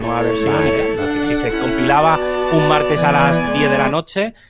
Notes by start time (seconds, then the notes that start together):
0.00 A3 E4 A4 C#5
0.97 D4 F#5
1.50 C#4 E4
1.96 B3 F#4 D5 A5
2.95 E3 B3 G#5
3.45 G#3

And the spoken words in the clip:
nueva versión Vale, y tal. Es vale. decir, si se compilaba un martes a las 10 de la noche,